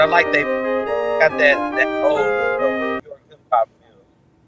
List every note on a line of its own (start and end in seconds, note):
0.00 0.20 D#4
0.00 0.63 G4
0.00 0.42 A#4
0.00 0.86 D#5
0.23 0.41 D4
0.41 0.84 C4
0.41 0.87 C5
0.63 1.28 G#4
0.86 1.29 A#3
0.86 1.30 D5
0.86 1.29 A#5
1.29 1.52 C4
1.29 1.51 G4
1.29 1.51 D#5
1.29 1.71 G#5
1.51 1.72 D4
1.51 1.71 F4
1.51 1.72 F5
1.71 2.14 D#4
1.71 2.14 G4
1.71 2.15 D#5
1.71 2.14 G5
2.14 2.36 G#3
2.14 2.79 G#4
2.14 2.78 C5
2.14 2.58 F5
2.38 2.59 A#3
2.58 3.00 C4
2.58 3.00 D#5
2.78 3.00 G4
2.78 2.99 A#4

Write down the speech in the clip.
I like they got that that old you know, New York hip hop feel,